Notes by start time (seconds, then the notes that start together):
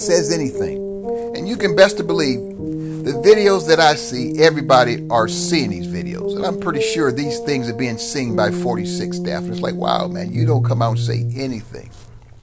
0.00 G#3
0.53 G3
1.03 A#3
1.58 G#3
2.05 G3
2.58 D#3
3.11 A#3
4.14 D#3
5.16 F3
6.20 G3
6.71 A3
7.22 A#3
8.28 F3
10.33 A#2